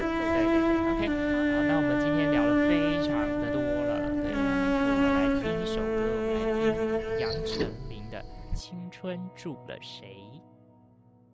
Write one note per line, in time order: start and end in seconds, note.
0.00 1.06 E4
1.06 4.33 D4
4.33 5.41 C#4
5.41 7.60 A3